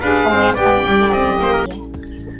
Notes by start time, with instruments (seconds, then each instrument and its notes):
0.00 double bass D4, saxophone G#4, trumpet B4, oboe F5
0.28 double bass C4, trumpet C5
0.54 double bass B3, saxophone G4, trumpet D5, oboe G5
0.85 double bass G3
1.10 double bass C4, oboe D#5
1.39 double bass A#3, trumpet C5
1.53 trumpet A#4